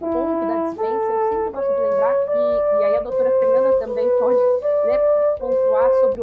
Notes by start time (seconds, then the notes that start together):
0.01 E4
0.76 A4
1.54 C#5
2.27 D5
3.08 C5
3.86 B4
4.61 D5
5.40 C5